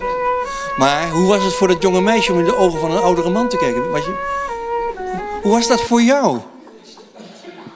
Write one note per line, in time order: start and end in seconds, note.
0.00 0.44 B4
0.44 1.11 C#5
1.11 1.79 B4
1.79 2.25 A#4
2.25 2.70 B4
2.73 3.15 A#4
3.15 4.03 B4
4.03 4.48 C#5
4.48 4.93 A#4
4.94 5.17 F#4
5.17 5.40 G#4
5.42 5.87 A#4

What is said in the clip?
Hè? Maar hoe was het voor dat jonge meisje om in de ogen van een oudere man te kijken? Was je... hoe, hoe was dat voor jou?